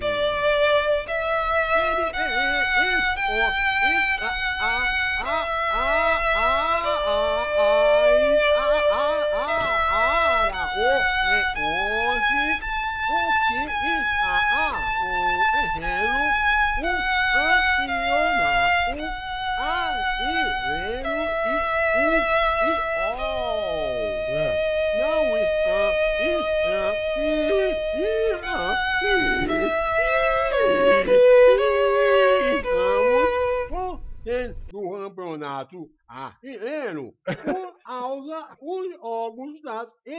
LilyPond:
\new Staff \with { instrumentName = "violin" } { \time 4/4 \tempo 4 = 57 d''4 e''4 fis''4 g''4 | fis''4 e''4. d''4.~ | d''4 e''4 fis''4 gis''4 | a''4 gis''4 a''4 gis''4 |
fis''4 f''4 fis''2 | e''2 dis''2~ | dis''2. fis''4 | e''4 cis''8 b'8 cis''4 b'4 | }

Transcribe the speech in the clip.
NEE Esportes a, a, a, ah, a, a, a, ara, o, e, ah, o que, e, a, a, o, errero, o, an, e, ona, o, a, e lero, e u, e o. É. Não, is, an, i, an, i, i, an, i, i, i, i, do campeonato brasileiro por causa os jogos das